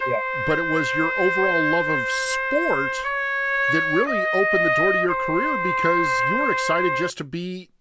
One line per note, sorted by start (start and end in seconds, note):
0.00 3.03 C5
3.03 4.05 C#5
4.05 5.07 D#5
5.08 7.10 C5